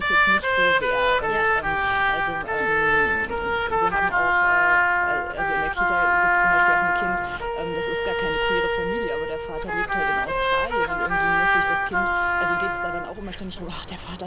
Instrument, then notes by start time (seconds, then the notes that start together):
oboe
0.00 D5
0.42 C5
0.81 B4
1.22 A4
1.62 G4
2.46 A4
3.29 A#4
3.70 A4
3.90 G4
4.10 F4
5.36 G4
5.75 F4
7.39 A#4
9.67 G#4
9.88 G4
10.27 C5
10.69 A#4
10.87 F4
11.08 G4
11.91 F4